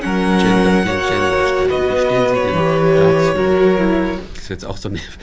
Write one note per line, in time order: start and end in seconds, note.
0.00 0.85 F#3
0.00 0.83 C#4
0.00 0.85 A#4
0.00 1.67 F#5
0.85 1.69 A#3
0.85 2.53 F#4
0.85 1.68 C#5
1.68 2.52 B3
1.68 3.34 B4
1.68 2.32 D#5
2.34 4.22 C#5
2.52 3.34 E3
2.52 3.35 G4
3.34 4.17 F#3
3.34 3.77 F#4
3.34 4.19 A#4
3.77 4.19 E4